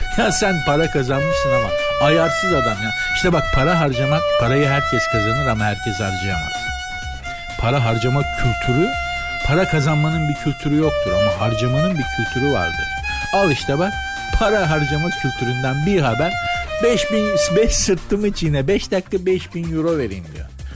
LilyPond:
\new Staff \with { instrumentName = "violin" } { \time 4/4 \tempo 4 = 108 fis''2 cis''4 d''4 | e''4 fis''4 e''4 d''4 | e''2 fis''2~ | fis''4 f''2.~ |
f''2.~ f''8 d''8~ | d''8 dis''4 g''2 gis''8~ | gis''8 g''2.~ g''8~ | g''4 f''4 dis''8 d''4. | }